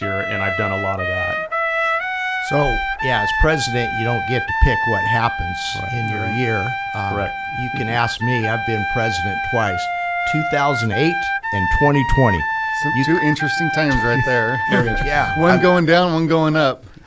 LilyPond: \new Staff \with { instrumentName = "trumpet" } { \time 4/4 \tempo 4 = 121 e''2 dis''4 e''4 | fis''4 g''4 a''4 g''4~ | g''4 a''4. g''4.~ | g''1~ |
g''8 a''8 g''2~ g''8 f''8~ | f''2 g''4 a''4 | ais''4 a''2 g''4 | a''2 g''2 | }